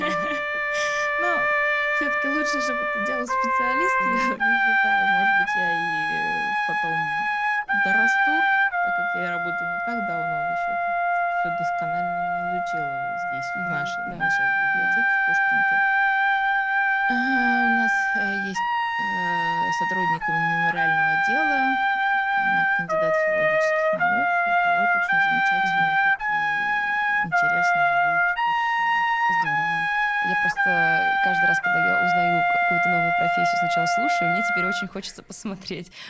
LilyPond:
\new Staff \with { instrumentName = "trumpet" } { \time 4/4 \tempo 4 = 55 d''2. c''4 | g''4 gis''2 g''4 | f''1~ | f''4 g''2.~ |
g''4 ais''4. gis''8 g''4~ | g''4 dis''4 f''4 g''4 | gis''4 f''4 ais''4 gis''4 | g''4 f''2. | }